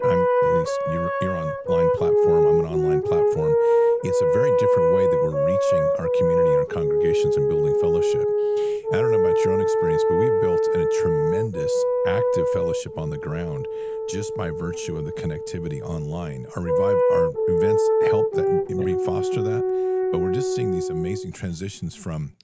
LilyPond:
\new Staff \with { instrumentName = "horn" } { \time 4/4 \tempo 4 = 90 b'4 cis''4. b'8 gis'4 | fis'8 gis'8 ais'4 b'2 | cis''4 b'4 gis'2~ | gis'4~ gis'16 a'2~ a'8.~ |
a'4~ a'16 b'2 a'8.~ | a'1~ | a'4 b'4 a'4. g'8 | fis'1 | }